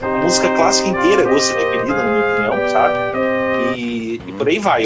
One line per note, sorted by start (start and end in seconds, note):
0.00 1.54 C4
0.00 0.95 D#4
0.00 1.21 G4
0.00 0.92 C5
0.92 1.23 F4
0.92 1.23 D5
1.21 1.86 G4
1.21 2.46 C5
1.21 1.88 D#5
1.54 1.85 A#3
1.88 2.49 G#3
1.88 2.50 G#4
1.88 2.50 F5
2.49 3.12 B3
2.49 3.76 G4
2.49 3.15 D5
2.49 3.13 G5
3.12 3.74 C4
3.12 3.76 C5
3.12 3.76 D#5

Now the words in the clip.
A música clássica inteira é gosto adquirido, na minha opinião, sabe? E, e por aí vai.